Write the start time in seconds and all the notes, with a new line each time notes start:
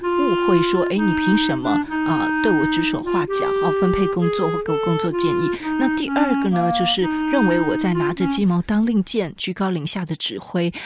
0.00 F4
0.95 D#4
1.60 D4
1.87 D#4
3.03 F4
3.27 G4
4.17 G#4
4.64 A4
5.10 F4
5.59 D#4
6.03 C#4
6.49 A#3
7.00 D#4
7.91 F4
8.15 C#4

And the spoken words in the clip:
误会说：“哎，你凭什么啊、对我指手画脚？哦，分配工作或给我工作建议？”那第二个呢，就是认为我在拿着鸡毛当令箭，居高临下的指挥。